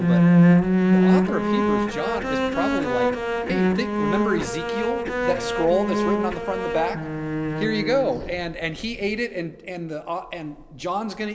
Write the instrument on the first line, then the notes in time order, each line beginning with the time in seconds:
cello
0.00 F3
0.62 F#3
1.26 G#3
1.90 A#3
2.22 C4
2.52 C#4
2.83 B3
3.13 A#3
3.49 F#3
3.76 G#3
4.43 A#3
5.08 B3
5.36 A#3
5.68 G#3
6.33 A#3
6.94 D#3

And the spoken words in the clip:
but the author of Hebrews, John, is probably like, hey, think, remember Ezekiel, that Right. scroll that's written on the front and the back? here you go and and he ate it and and the uh, and john's going